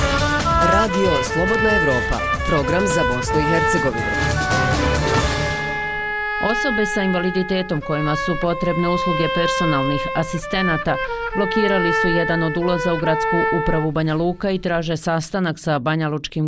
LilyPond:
\new Staff \with { instrumentName = "oboe" } { \time 4/4 \tempo 4 = 138 cis'8 d'8 e'4 b'4 a'4~ | a'4 d''8 cis''8 b'4. a'8~ | a'4 gis'4 fis'4 b'8 a'8 | gis'1~ |
gis'2 cis''4. c''8~ | c''1 | d''4 c''8 ais'8 a'2~ | a'4 b'4 a'2 | }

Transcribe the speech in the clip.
Radio Slobodna Evropa, program za Bosnu i Hercegovinu. Osobe sa invaliditetom kojima su potrebne usluge personalnih asistenata blokirali su jedan od ulaza u gradsku upravu Banja Luka i traže sastanak sa banjalučkim